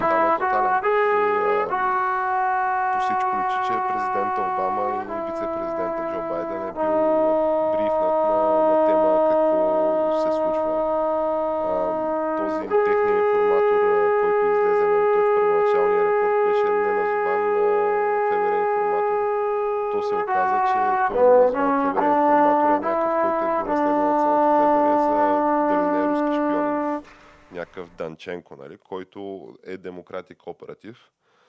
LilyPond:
\new Staff \with { instrumentName = "trombone" } { \time 4/4 \tempo 4 = 71 e'8 fis'8 gis'4 fis'2~ | fis'2 e'2 | dis'1~ | dis'2. gis'4~ |
gis'1~ | gis'1 | fis'4 b8 cis'8 d'4 e'4 | d'1 | }